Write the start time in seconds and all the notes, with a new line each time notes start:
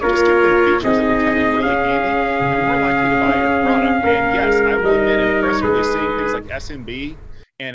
0.00 A#3 F4 A#4 C#5
0.82 C4 D#4 G#4 D#5
1.62 C#4 F5
2.40 C#3
3.24 C#4
3.62 C4
4.03 A#3 A#4
4.41 G#3
4.82 G3 D#4 D#5
5.42 C#5
5.61 G#3 G#4 B4